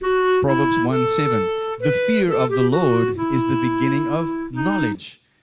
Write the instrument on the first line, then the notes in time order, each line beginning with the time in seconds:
clarinet
0.01 F#4
0.45 E4
0.89 A4
1.80 B4
2.27 A4
2.49 G4
2.70 F#4
3.15 E4
4.52 D#4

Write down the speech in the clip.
Proverbs 1:7 The fear of the Lord is the beginning of knowledge